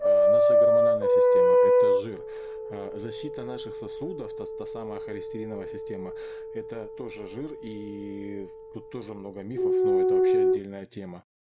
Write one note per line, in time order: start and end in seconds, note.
0.00 1.01 D5
1.01 2.03 B4
2.03 9.53 A4
9.55 10.59 F#4